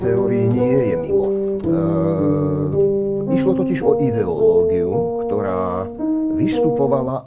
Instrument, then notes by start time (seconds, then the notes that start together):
tuba
0.00 G3
0.56 B3
1.07 G3
1.63 E3
2.17 D3
2.72 G3
3.27 C4
3.81 A#3
4.38 A3
4.91 A#3
5.98 D#4
6.52 A#3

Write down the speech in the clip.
teórii nie je mimo. E, išlo totiž o ideológiu, ktorá vystupovala